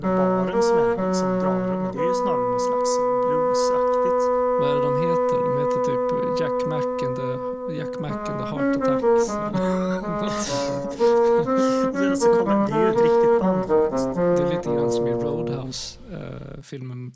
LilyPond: \new Staff \with { instrumentName = "bassoon" } { \time 4/4 \tempo 4 = 123 fis4 ais4 fis2 | b1~ | b1~ | b1~ |
b8 gis4 cis'8 c'8 ais8 gis8 fis8~ | fis8 gis4 cis4 ais4 c'8~ | c'8 cis'8 ais8 g8 a8 ais4 fis8 | dis8 c8 f4 ais,2 | }